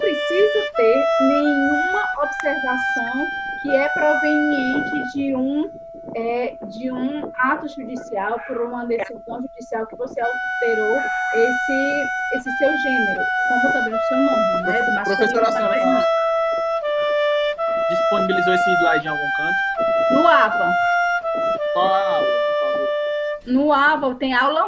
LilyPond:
\new Staff \with { instrumentName = "clarinet" } { \time 4/4 \tempo 4 = 82 d''4 e''4 fis''4 g''4~ | g''4 fis''2 e''4~ | e''1~ | e''2 fis''2~ |
fis''4 g''4 fis''4 e''4 | fis''8 g''8 e''2 d''4 | e''4 f''4 g''4 e''4 | f''4 e''8 d''2~ d''8 | }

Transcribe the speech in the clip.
precisa ter nenhuma observação que é proveniente de um é, de um ato judicial por uma decisão judicial que você alterou esse esse seu gênero, como também o seu nome, né, do Professora, a senhora tá- disponibilizou esse slide em algum canto? No AVA, Qual a aula, por favor? no AVA tem aula